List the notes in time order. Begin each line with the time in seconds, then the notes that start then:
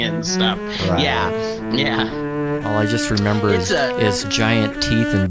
0.01 E3
0.26 F#3
0.53 G#3
0.79 E3
1.06 A3
1.58 A2
2.10 D3
2.61 D4
3.15 A#3
3.67 B3
4.21 C#4
4.74 D4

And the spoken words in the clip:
it and stuff. Right. Yeah, yeah, All I just remember It's is, a- is giant teeth and